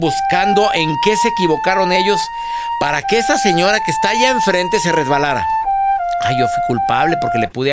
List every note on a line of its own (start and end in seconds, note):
0.00 0.75 G5
0.75 1.49 A#5
1.49 2.24 A5
2.24 2.99 A#5
3.01 3.76 G5
3.76 4.49 A5
4.49 5.24 A#5
5.27 5.64 A5
5.64 5.98 G5
5.98 6.73 F5
6.75 7.09 G5
7.09 7.47 F5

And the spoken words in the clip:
buscando en qué se equivocaron ellos para que esa señora que está allá enfrente se resbalara. Ay, yo fui culpable porque le pude